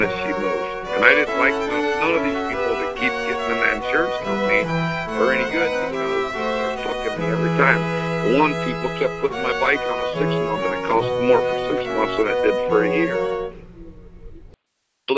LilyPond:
<<
  \new Staff \with { instrumentName = "violin" } { \time 4/4 \tempo 4 = 142 cis''2 d''4 e''8 fis''16 g''16 | fis''4 e''2 fis''4 | e''4 dis''4 e''4 g''4 | fis''2 e''2 |
dis''4 e''2.~ | e''2 fis''4 dis''4 | cis''2 dis''2 | e''4 dis''4 cis''2 | }
  \new Staff \with { instrumentName = "violin" } { \time 4/4 ais'2 b'4 a'4~ | a'2 b'4 cis''4~ | cis''4 b'2. | c''4 b'4 g'4 c''4 |
b'1~ | b'2 cis''4 b'4 | gis'4 ais'4 fis'2~ | fis'2 gis'4 fis'4 | }
  \new Staff \with { instrumentName = "trombone" } { \time 4/4 fis'2. e'4 | d'4 e'8 fis'8 g'4 fis'4~ | fis'2 b4 e'4~ | e'4 dis'4 e'4 fis'4~ |
fis'4 gis'2.~ | gis'2 fis'2 | e'4 cis'4 b2 | cis'4 b2 ais4 | }
  \new Staff \with { instrumentName = "double bass" } { \time 4/4 fis2 b4 cis'4 | d'4 cis'4 b4 ais4~ | ais4 b4 g8 fis8 e4 | a4 b8 c'4. a4 |
b4 e2.~ | e2 ais4 b4 | e4 fis4 b,4 b4 | ais4 b4 f4 fis4 | }
>>